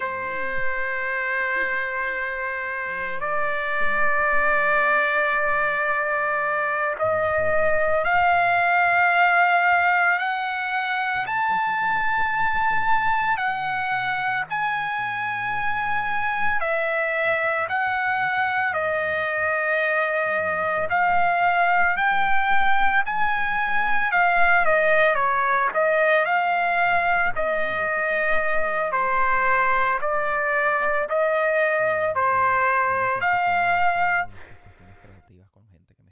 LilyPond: \new Staff \with { instrumentName = "trumpet" } { \time 4/4 \tempo 4 = 56 c''2. d''4~ | d''2~ d''8 dis''4 f''8~ | f''4. fis''4 a''4.~ | a''8 fis''4 gis''2 e''8~ |
e''8 fis''4 dis''2 f''8~ | f''8 g''4 gis''4 f''8 dis''8 cis''8 | dis''8 f''4 dis''4. c''4 | d''4 dis''4 c''4 f''4 | }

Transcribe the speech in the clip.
Muy bien. Eh, si nos escuchan hablando bajito es porque Nina se acaba de dormir y bueno. Anina está durmiendo, casi que estamos aquí, tú sabes, hablando así. Pero no porque, que- no, por- no porque nos convertimos en esa gente que, ay, no, que la bebé duerme, no hable. No, sino porque ya cuesta mucho para que se duerma ahorita. Y queremos que No, descanse. Y, si se despierta, no podemos grabar, que es parte de lo que nos ha pasado, que no hemos grabado. Bueno, nosotros aparte no, teníamos sí. visita en casa y a Luis le apenaba grabar con la visita en casa. Sí, no, no me siento cómodo si hago estas cuestiones creativas con gente que me